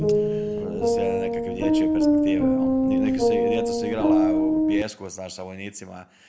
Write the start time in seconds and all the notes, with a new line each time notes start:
0.00 G#3
0.80 A#3
1.61 D#4
1.99 D4
2.40 C4
3.18 A#3
4.00 D#4